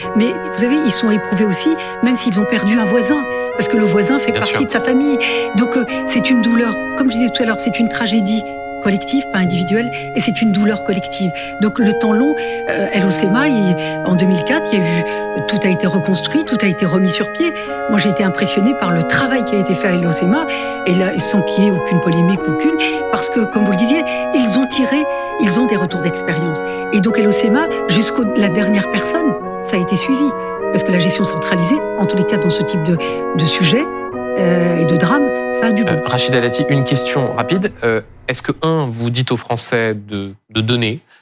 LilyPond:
<<
  \new Staff \with { instrumentName = "trumpet" } { \time 4/4 \tempo 4 = 51 cis''2 dis''4 f''4 | fis''4 dis''4 f''2~ | f''2 g''2 | gis''2 dis''4 f''4~ |
f''4 fis''4 gis''4 fis''4 | gis''2 fis''4 e''4 | dis''4 cis''4 dis''8 cis''8 b'4 | cis''4 dis''2. | }
  \new Staff \with { instrumentName = "horn" } { \time 4/4 ais'2 b'2 | ais'4 gis'2.~ | gis'2 ais'2 | c''2. cis''4~ |
cis''2 b'4 ais'4 | dis''4 cis''8 gis'8 ais'4 gis'4 | fis'8 gis'8 ais'2 gis'4 | fis'1 | }
  \new Staff \with { instrumentName = "trombone" } { \time 4/4 fis'2. gis'4 | cis'4 dis'4 cis'2~ | cis'2. dis'4~ | dis'2 gis'2~ |
gis'4 cis'4 dis'8 f'8 fis'4~ | fis'4 f'4 cis'4 b8 cis'8 | dis'8 f'8 fis'8 e'8 dis'2 | cis'4 b2. | }
  \new Staff \with { instrumentName = "tuba" } { \time 4/4 fis2 b4 gis4 | ais4 c'4 cis'2 | cis4 cis'4 ais4 dis4 | gis2. cis'4 |
b4 ais4 gis4 dis'8 cis'8 | b4 cis'4 fis4 gis8 ais8 | b4 fis4 g4 gis4 | ais4 b2. | }
>>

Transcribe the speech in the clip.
Mais vous savez, ils sont éprouvés aussi, même s'ils ont perdu un voisin, parce que le voisin fait partie de sa famille. Donc euh, c'est une douleur, comme je disais tout à l'heure, c'est une tragédie collective, pas individuelle, et c'est une douleur collective. Donc le temps long, euh, LOCMA, en 2004, il y a eu, tout a été reconstruit, tout a été remis sur pied. Moi, j'ai été impressionnée par le travail qui a été fait à LOCMA, et là, sans qu'il y ait aucune polémique, aucune, parce que, comme vous le disiez, ils ont tiré, ils ont des retours d'expérience. Et donc LOCMA, jusqu'à la dernière personne, ça a été suivi. Parce que la gestion centralisée, en tous les cas dans ce type de, de sujet, euh, et de drame, ça a du bon. Euh, Rachida Dati, une question rapide. Euh, est-ce que, un, vous dites aux Français de, de donner